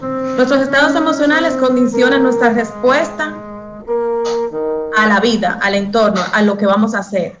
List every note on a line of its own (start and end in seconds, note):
0.00 0.62 C4
0.62 1.27 C#4
1.29 1.91 C4
1.91 2.55 A#3
2.55 3.84 G#3
3.86 4.50 A#3
4.50 5.15 D#3